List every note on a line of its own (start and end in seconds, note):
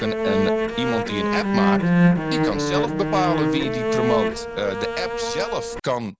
0.00 0.69 A3
0.69 1.05 A#3
1.08 1.43 G#3
1.43 1.79 G3
1.81 2.16 F3
2.16 2.52 D#3
2.53 2.86 D3
2.86 3.58 D#3
3.62 4.32 A3
4.32 5.76 A#3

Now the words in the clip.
een, een, iemand die een app maakt, die kan zelf bepalen wie die promoot. Eh, de app zelf kan